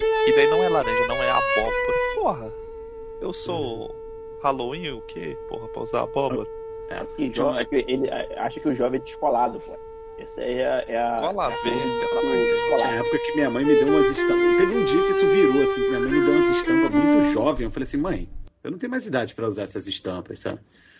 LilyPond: \new Staff \with { instrumentName = "violin" } { \time 4/4 \tempo 4 = 110 a'4. b'8 cis''4 b'4 | a'1~ | a'1~ | a'1~ |
a'1~ | a'4 ais'2.~ | ais'4 a'8 g'8 f'4 g'4~ | g'4. f'4 e'8 d'4 | }